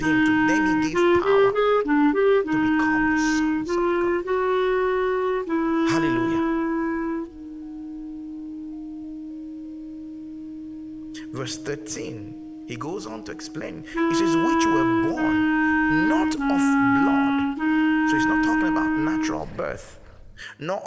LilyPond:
\new Staff \with { instrumentName = "clarinet" } { \time 4/4 \tempo 4 = 99 dis'4. f'8 g'8 gis'8 d'8 g'8 | dis'2 f'4 fis'4~ | fis'4 e'2. | dis'1~ |
dis'1~ | dis'2. e'4~ | e'4 dis'2 cis'4~ | cis'4 dis'2. | }